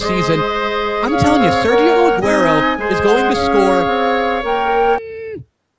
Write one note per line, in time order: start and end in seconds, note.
0.00 1.10 G#3
0.00 1.67 G#4
0.00 1.07 C5
0.00 1.09 D#5
1.07 1.37 C#4
1.07 2.18 C#5
1.07 1.66 F5
1.38 1.66 C4
1.66 2.22 A#3
1.66 2.23 A#4
1.66 2.20 F#5
2.20 2.77 C4
2.20 2.77 D#4
2.20 2.77 D#5
2.20 3.04 G#5
2.77 3.33 G#3
2.77 4.43 G#4
2.77 3.32 C5
3.05 3.33 F#5
3.32 3.86 C#4
3.32 4.98 C#5
3.32 4.44 F5
3.86 4.42 C4
4.43 4.98 A#3
4.43 4.98 A#4
4.43 4.98 G5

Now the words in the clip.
season, I'm telling you, Sergio Aguero is going to score, mm,